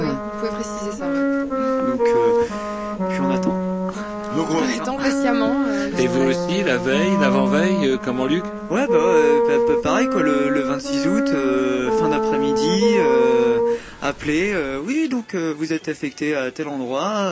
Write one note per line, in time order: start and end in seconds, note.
0.00 0.97 G#3
0.97 1.46 C#4
1.48 1.97 C4
1.97 2.46 A#3
2.49 2.97 G#3
2.97 3.93 F#3
3.93 4.92 G#3
4.92 5.90 C#4
5.91 6.89 F3
6.89 7.87 G3
7.87 8.85 G#3
8.85 9.82 A#3
9.82 10.81 C4
10.82 11.81 C#4
11.84 12.78 A3
12.78 13.77 A#3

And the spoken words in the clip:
oui, vous pouvez préciser ça, ouais. Donc, euh, et puis on attend. Donc On attend patiemment. euh, le Et vous aussi, la veille, l'avant-veille, euh, comment Luc? Ouais, bah, ouais, bah, bah, pareil quoi. Le, le 26 août, euh, fin d'après-midi, euh, appelé. euh, oui, donc euh, vous êtes affecté à tel endroit.